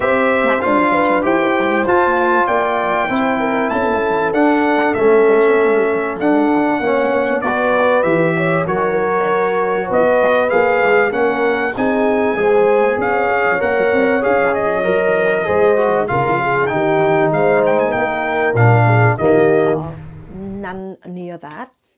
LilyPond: <<
  \new Staff \with { instrumentName = "trumpet" } { \time 4/4 \tempo 4 = 97 e''4 f''4 g''4 a''4 | g''2 a''4 fis''4 | e''2 fis''2 | d''4 e''4 cis''2 |
dis''4 f''4 fis''4 gis''4~ | gis''4 f''4 fis''4 f''8 dis''8~ | dis''2 f''4 g''4 | f''8 g''16 gis''16 g''4 f''4 dis''4 | }
  \new Staff \with { instrumentName = "horn" } { \time 4/4 c''4. b'8 c''2 | d''4 c''8 ais'8 a'2~ | a'2. cis''4 | b'4. cis''8 ais'2 |
b'2 ais'4 gis'4 | c''4 cis''2.~ | cis''4 c''4 ais'8 gis'8 g'4 | c''4 ais'4. gis'8 g'4 | }
  \new Staff \with { instrumentName = "trombone" } { \time 4/4 g'4 f'4 g'4 f'4~ | f'4 e'2 d'4 | cis'2 d'4 cis'4 | fis'4 g'4 fis'2~ |
fis'4 gis'4 cis'4 dis'4 | gis'2 ais'4 gis'4 | ais'4 gis'8 fis'8 f'4 dis'4~ | dis'2 d'4 ais4 | }
  \new Staff \with { instrumentName = "tuba" } { \time 4/4 c'4 d'4 e'4 f'4 | ais4 c'4 cis'4 d'4 | a2 d'4 ais4 | b4 e4 fis2 |
b4 ais8 gis8 ais4 c'4 | gis4 cis'4 ais8 c'8 cis'4 | fis4 gis4 cis4 dis4 | gis4 ais4 ais,4 dis4 | }
>>